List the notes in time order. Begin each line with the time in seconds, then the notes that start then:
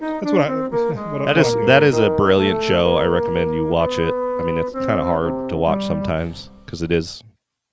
0.00 D#4
0.23 D4
0.46 C4
0.70 A#3
0.94 G#3
1.40 A#3
1.90 D#3
2.36 A3
2.82 A#3
3.77 B3
4.72 C4
5.19 C3
5.65 G3